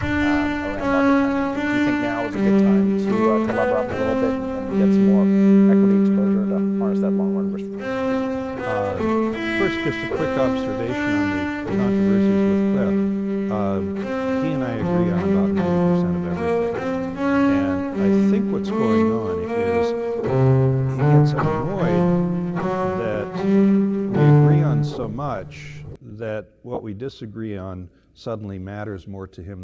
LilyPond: \new Staff \with { instrumentName = "double bass" } { \time 4/4 \tempo 4 = 77 d'4 cis'4 d'4 g4 | a8 b8 c'4 g2~ | g2 c'4 b8 a8 | e'4 c'4 d'4 g4~ |
g2 c'4 f8 g8 | f4 ais8 c'8 cis'4 g4 | a4 ais4 c4 d8 dis8 | f4 fis4 g4 d4 | }